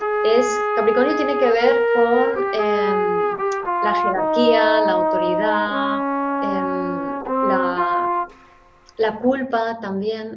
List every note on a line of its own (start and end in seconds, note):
0.00 1.55 G#4
1.56 2.34 A#4
2.35 2.58 G4
2.58 3.36 G#4
3.38 3.64 G4
3.65 4.15 F4
4.15 5.70 D#4
5.70 7.25 C#4
7.26 7.76 C4
7.76 8.28 F4